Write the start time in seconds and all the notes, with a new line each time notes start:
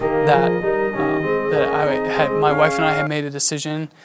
0.00 D#3 A#3 G4 D#5
0.30 F3 G#4
0.61 G3 D#4 A#4
0.93 D#3 C#4 G4
1.22 G#3 C4 G#4
1.54 A#3 C#4
1.85 C4 D#4
2.14 G#3 C4
2.47 C#4 F5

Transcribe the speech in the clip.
that um, that I had my wife and I had made a decision